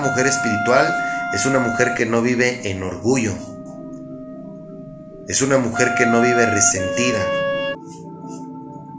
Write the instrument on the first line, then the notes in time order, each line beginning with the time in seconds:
clarinet
0.00 F5
1.98 D#5
5.73 F5
6.75 C#5